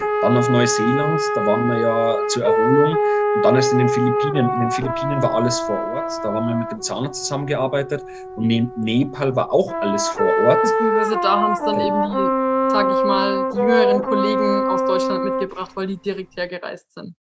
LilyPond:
\new Staff \with { instrumentName = "trombone" } { \time 4/4 \tempo 4 = 124 gis'1~ | gis'4 a'4 gis'2~ | gis'4 fis'4 e'2~ | e'2 fis'2~ |
fis'1 | e'4 a'2 f'4 | d'4 c'2. | b4 c'2. | }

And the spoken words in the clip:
Dann auf Neuseeland, da waren wir ja zur Erholung. Und dann erst in den Philippinen. In den Philippinen war alles vor Ort. Da haben wir mit dem Zahnarzt zusammengearbeitet. Und in Nepal war auch alles vor Ort. Beziehungsweise da haben es dann okay. eben die, sage ich mal, die jüngeren Kollegen aus Deutschland mitgebracht, weil die direkt hergereist sind.